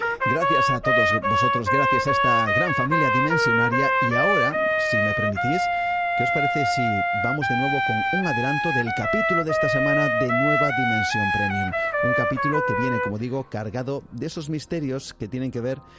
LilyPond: \new Staff \with { instrumentName = "trumpet" } { \time 4/4 \tempo 4 = 146 ais'8 c''8 cis''4 dis''4 cis''4 | c''4 cis''4 dis''8 cis''8 c''4 | ais'4 c''4 d''4 dis''4~ | dis''4 f''2.~ |
f''2 g''2 | gis''4. fis''8 e''4 dis''4~ | dis''4 e''4 fis''4 gis''4 | fis''8 e''8 d''4 cis''8 b'4. | }